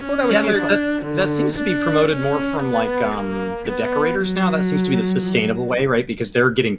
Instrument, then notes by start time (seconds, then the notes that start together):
cello
0.00 C#4
0.52 D4
1.01 D3
1.56 D4
2.07 C#4
2.59 B3
3.12 A#3
3.67 B3
4.19 F#3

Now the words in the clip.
thought that was yeah, there- that, that seems to be promoted more from like um the decorators now. That seems to be the sustainable way, right? Because they're getting